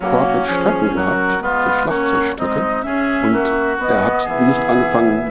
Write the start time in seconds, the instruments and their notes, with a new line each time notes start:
0.00 bassoon F#3, clarinet A#3, oboe C#4, flute F#4
0.47 bassoon F3, clarinet C#4, flute G#4
0.93 bassoon F#3, oboe F#4, flute A#4
1.40 bassoon G#3, clarinet B3, oboe F4, flute B4
1.87 bassoon A#3, clarinet C#4, oboe F#4, flute C#5
2.36 clarinet G#3, bassoon C4, oboe D#4, flute D#5
2.82 clarinet C#4, bassoon C#4, oboe G#4, flute E5
3.31 bassoon A#3, oboe F#4
3.78 bassoon B3, clarinet B3, flute D#5
4.23 bassoon E3, oboe G#4, flute E5